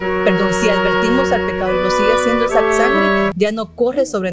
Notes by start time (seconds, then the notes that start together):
0.00 F#3 F#4 A#4 C#5
1.64 B3 B4 D5
2.48 A3 G4 C#5 E5
2.91 G3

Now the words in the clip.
perdón, si advertimos al pecador y lo sigue haciendo, esa sangre ya no corre sobre